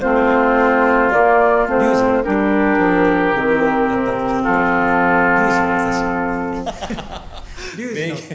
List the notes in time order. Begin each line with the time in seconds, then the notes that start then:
0.00 A3 C4 F4 C5
1.11 A#3 D5
1.67 A3 C4 C5
2.23 G3 D4 G4 A#4
2.77 F3
3.35 D#3 C4
3.91 C3
4.42 F3 F4 A4